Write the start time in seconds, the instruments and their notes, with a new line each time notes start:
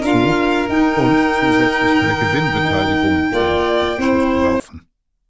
0.00 tuba D4, clarinet F4, violin A#4 F5
0.68 tuba D#4, clarinet D#4, violin G5
2.01 tuba D#3
2.64 tuba D#4
3.31 tuba A#3, clarinet F4, violin D5
3.97 tuba C4, clarinet E4, violin C5